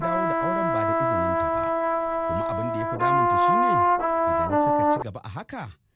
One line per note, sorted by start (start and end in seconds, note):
0.00 2.99 E4
2.99 3.99 F4
3.99 4.49 E4
4.49 4.99 D4